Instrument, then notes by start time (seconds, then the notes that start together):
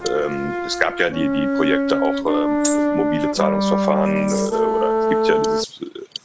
bassoon
0.00 F4
1.11 C#4
2.24 D4
3.37 G3
4.49 A3